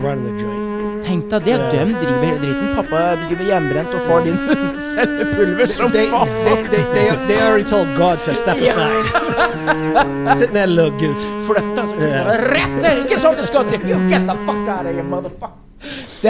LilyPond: \new Staff \with { instrumentName = "cello" } { \time 4/4 \tempo 4 = 126 gis2. ais4 | b4 cis'4 dis'8 e'8 fis'4 | b4 cis'4 d'2 | cis'4 a4 b4 c'4 |
cis'4 ais4 a4 ais4 | dis4 cis4 gis2~ | gis2 cis4 cis'8 c'8 | ais8 gis8 fis4 gis4 cis4 | }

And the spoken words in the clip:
running the joint. Tenk deg det. Yeah. Dem driver hele driten. Pappa driver hjemmebrent, og far din selger pulver som They, faen. they, they, they, they already told God to step aside. Sitting there, little gutt. Flytt deg, så kunne Ja. du rett ned! Ikke sånn du skal til! You get the fuck out of here, motherfucker! Det